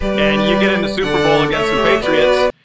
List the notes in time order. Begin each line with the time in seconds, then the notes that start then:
0.00 G3 G4 B4 D5
1.00 D3 A4 D5 F#5
1.51 A3 C#5 E5
1.75 G4
2.01 B3 F#4 B4 D5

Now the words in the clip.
and you get in the Super Bowl against the Patriots,